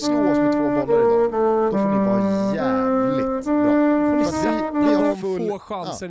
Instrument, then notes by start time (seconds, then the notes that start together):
bassoon
0.00 D4
0.86 A#3
1.31 A3
1.71 G3
2.57 C4
3.44 D4
4.30 D#4
4.72 D4